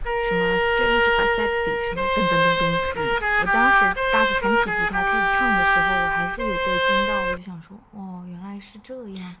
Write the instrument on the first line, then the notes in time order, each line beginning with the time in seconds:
oboe
0.05 A#4
1.95 C5
2.95 A#4
3.21 G#4
3.45 G4
3.96 C5
4.41 A#4
4.66 G#4
4.92 G4
6.38 C5